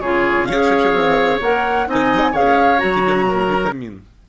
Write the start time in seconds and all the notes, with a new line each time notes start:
0.00 C#3 F4 G#4 C#5
0.45 C#4 G#4 C#5 F5
0.93 C4
1.41 A#3 A#4 F#5
1.87 C4 D#4 D#5 G#5
2.31 C#4 G#4 C#5 F5
2.77 F#3 F#4 A#5
3.28 A#4